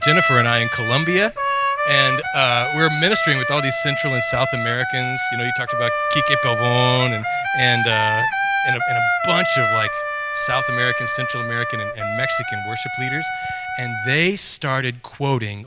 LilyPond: \new Staff \with { instrumentName = "trumpet" } { \time 4/4 \tempo 4 = 135 e''4 d''2 cis''4 | d''4 fis''2 e''8 d''8 | e''2~ e''8. fis''4~ fis''16~ | fis''8. d''2. e''16~ |
e''16 f''8 g''4 a''4 g''4 f''16~ | f''8. e''4. d''4.~ d''16~ | d''2. e''4 | fis''1 | }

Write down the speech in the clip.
Jennifer and I in Colombia, and uh, we were ministering with all these Central and South Americans. You know, you talked about Quique Pavón and, and, uh, and, a, and a bunch of like South American, Central American, and, and, Mexican worship leaders, and they started quoting